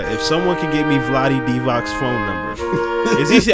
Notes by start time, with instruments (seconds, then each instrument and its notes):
0.01 bassoon D#3, clarinet D#4, oboe G4, flute A#4
1.69 bassoon G#3, oboe G#4, flute C5
2.57 bassoon A#3, clarinet F4, oboe A#4, flute C#5